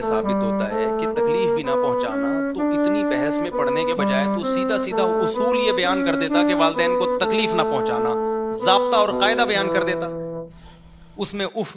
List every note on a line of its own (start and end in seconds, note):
0.00 0.22 A3
0.22 0.68 G3
0.68 1.14 A3
1.14 1.60 A#3
1.63 2.07 B3
2.07 2.54 C#4
2.56 3.49 D4
3.50 3.96 B3
3.96 4.41 G3
4.41 4.87 C4
4.90 5.33 A3
5.33 5.79 B3
5.83 6.28 C#4
6.28 6.73 D4
6.73 7.19 B3
7.20 8.58 A3
8.58 9.05 B3
9.07 9.53 B2
9.53 10.46 E3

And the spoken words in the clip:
ثابت ہوتا ہے کہ تکلیف بھی نہ پہنچانا، تو اتنی بحث میں پڑھنے کے بجائے تو سیدھا سیدھا اصول یہ بیان کر دیتا کہ والدین کو تکلیف نہ پہنچانا، ضابطہ اور قاعدہ بیان کر دیتا۔ اس میں اف